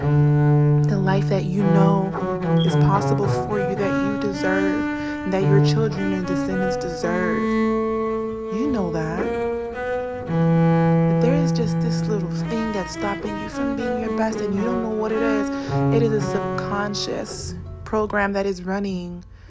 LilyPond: \new Staff \with { instrumentName = "double bass" } { \time 4/4 \tempo 4 = 111 d2. e4 | fis8 e8 d8 cis8 b,8 b8 cis'4 | d'2 d4 d'8 cis'8 | b4 a2.~ |
a4 ais4 b4 e4~ | e2. dis'4 | e'8 dis'8 cis'8 b8 a8 gis8 fis4 | cis'4 cis4 fis2 | }